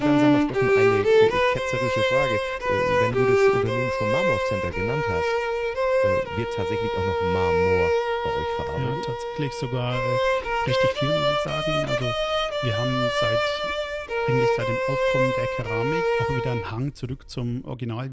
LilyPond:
\new Staff \with { instrumentName = "violin" } { \time 4/4 \tempo 4 = 115 d'4 g'4 a'8 b'8 c''4~ | c''4 b'4 g'4 c''4~ | c''4 ais'2 c''4 | ais'1~ |
ais'2. c''4 | ais'8 c''8 d''4 dis''8. d''16 dis''4 | d''2. ais'4 | c''2 ais'2 | }